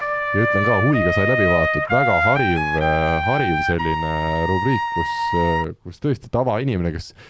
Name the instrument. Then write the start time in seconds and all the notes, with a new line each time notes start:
trumpet
0.00 D5
0.92 D#5
1.89 F5
2.35 G5
2.56 G#5
2.80 G5
3.78 A#5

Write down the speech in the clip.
ja ütlen ka, huviga sai läbi vaadatud, väga hariv, hariv selline rubriik, kus, kus tõesti tavainimene, kes